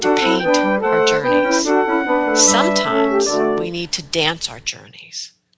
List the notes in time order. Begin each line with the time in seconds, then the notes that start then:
0.00 D4 F#4 A4 F#5
0.20 C4 E4
0.39 B3 D4 B4 G5
0.62 G3
0.78 A3 A4 C5 F#5
1.20 B3 D4 B4 G5
1.42 C#4 E4
1.62 D4 F#4 A4 F#5
1.86 C#4 E4
2.04 B3 D4 B4
2.25 A3
2.45 G3 E5
2.84 A3 C#4 A4
3.07 G4
3.25 D3 A3 F#4 D5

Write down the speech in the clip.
to paint our journeys. Sometimes we need to dance our journeys